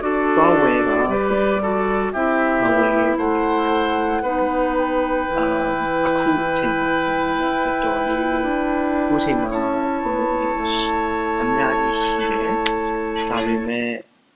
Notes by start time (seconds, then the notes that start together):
0.00 D4 F#4 A4 D5
1.07 G3 G4 B4
1.62 F#4 A4
2.12 C4 E4 G4 E5
2.64 B3
3.17 A3 C5 F#5
4.22 B3 D#4 B4
4.77 G5
5.28 E3 E4
7.38 E4
8.42 D4
9.49 C#4 C#5 A5
10.02 B3
10.57 A3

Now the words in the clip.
သွားဝယ်ပါဆိုရင်မဝယ်ရဲလူတွေအများကြီးပဲပေါ့နော်အာအခုအချိန်မှာဆိုရင်လည်းတော်တော်လေးအခုအချိန်မှာကွန်ဒုံးတွေအများကြီးရှိတယ်ဒါပေမဲ့